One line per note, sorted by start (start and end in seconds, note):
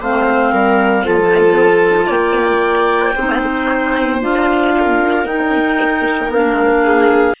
0.00 0.52 A3
0.00 1.03 C4
0.00 0.51 C5
0.00 1.06 F5
0.51 1.05 G3
0.51 1.04 A#4
1.03 2.09 F3
1.03 3.14 F4
1.03 2.07 A4
1.03 2.10 A5
2.07 3.14 A#3
2.07 3.12 D5
2.07 4.21 G5
3.15 4.20 C4
3.15 4.21 D#4
3.15 4.73 C5
4.20 5.24 D4
4.20 5.26 F4
4.20 5.26 F5
4.78 6.83 A#4
5.24 6.29 D#4
5.24 6.32 D#4
5.24 6.31 G5
6.29 7.34 A#3
6.29 7.34 D4
6.29 7.34 F5
6.83 7.34 G#4